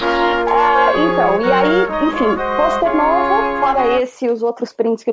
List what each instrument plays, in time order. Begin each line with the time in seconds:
0.00 bassoon A#3, trombone C#4, flute F4, oboe A#4
0.46 trombone F4, flute A#4, oboe C#5
0.73 flute C5
0.93 bassoon F3, trombone G#4, flute C#5
1.42 bassoon F#3, trombone A#4, oboe F#5
1.63 oboe F5
1.86 bassoon G#3, trombone D#4, oboe D#5
2.13 trombone F4, oboe C#5
2.36 trombone F#4, flute C5, oboe D#5
2.84 bassoon C#3, trombone F4, flute G#4, oboe C#5
3.76 trombone F#4, oboe D#5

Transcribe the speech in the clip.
Ah, então, e aí, enfim, pôster novo, fora esse e os outros prints que eu